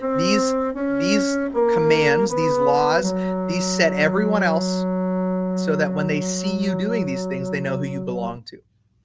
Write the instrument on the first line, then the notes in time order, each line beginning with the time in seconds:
bassoon
0.00 C4
0.74 C#4
1.53 A#3
2.28 B3
3.01 F#3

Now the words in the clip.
these these commands these laws these set everyone else so that when they see you doing these things they know who you belong to